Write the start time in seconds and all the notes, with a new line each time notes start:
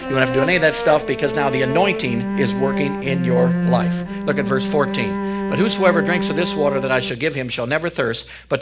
0.00 C4
0.52 A#3
0.98 A3
2.05 G3
3.04 F3
4.05 G3